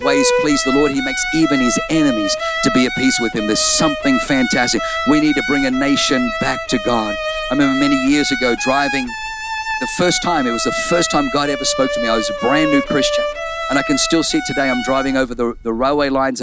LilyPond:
\new Staff \with { instrumentName = "violin" } { \time 4/4 \tempo 4 = 126 b'4 e''4 fis''4 e''4 | dis''4 e''4 fis''4 dis''4~ | dis''8 e''8 fis''4 e''4 fis''4 | e''2 dis''2 |
e''4 fis''4 gis''4 a''4~ | a''4 fis''8 e''2~ e''8 | d''2 cis''4 d''4 | e''2 fis''2 | }